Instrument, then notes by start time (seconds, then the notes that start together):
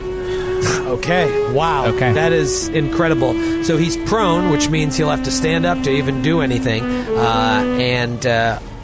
viola
0.00 F#4
1.03 G#4
1.59 F#4
2.61 E4
4.19 D4
4.72 C4
6.78 B3
7.06 A3
7.31 B3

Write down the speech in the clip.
Okay. Wow. Okay. That is incredible. So he's prone, which means he'll have to stand up to even do anything. Uh, and uh,